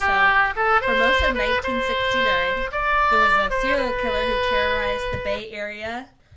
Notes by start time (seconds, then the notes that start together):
0.00 G4
0.56 A4
0.81 C5
1.34 B4
1.63 C5
2.71 D5
3.50 C5
3.77 B4